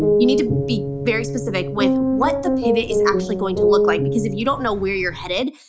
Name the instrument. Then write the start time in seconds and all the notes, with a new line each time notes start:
tuba
0.00 G#3
0.49 C#3
1.78 C4
2.23 C#4
2.44 C4
2.62 A#3
2.89 G#3
3.11 F#3
3.55 G#3
3.98 C#3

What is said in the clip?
you need to be very specific with what the pivot is actually going to look like. Because if you don't know where you're headed,